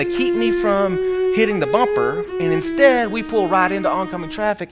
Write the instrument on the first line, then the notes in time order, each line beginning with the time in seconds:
viola
0.00 F4
0.77 F#4
1.50 G#4
2.27 F#4
2.62 E4
3.02 D#4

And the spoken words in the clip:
to keep me from hitting the bumper. And instead, we pull right into oncoming traffic